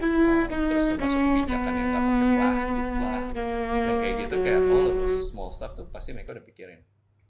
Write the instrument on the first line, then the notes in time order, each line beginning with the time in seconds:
viola
0.00 E4
0.50 D#4
0.99 C#4
1.47 B3
3.34 A#3
4.30 F#3